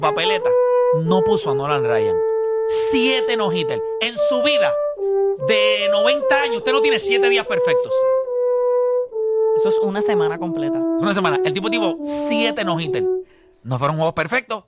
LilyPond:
\new Staff \with { instrumentName = "horn" } { \time 4/4 \tempo 4 = 145 gis'8 a'8 b'4. a'4 gis'8 | a'1~ | a'2 d''2 | g'4 c''4 d''4 c''8 ais'8 |
a'4 g'4 b'4 c''4 | b'2 a'2 | gis'4 e'2 fis'4 | e'4 d'4. e'8 fis'4 | }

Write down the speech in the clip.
papeleta no puso a Nolan Ryan. Siete no hitter. En su vida de 90 años, usted no tiene siete días perfectos. Eso es una semana completa. Es una semana. El tipo tipo siete no hitter. No fueron juegos perfectos,